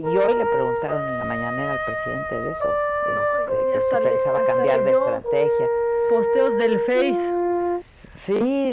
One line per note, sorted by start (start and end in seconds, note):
0.02 0.88 A#4
0.88 2.60 D#5
2.60 3.47 D5
3.48 5.22 C5
5.24 6.94 A#4
6.94 7.81 F4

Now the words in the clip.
Y hoy le preguntaron en la mañanera al presidente de eso, No, este, que si le- pensaba cambiar de estrategia. Posteos del Face. Sí,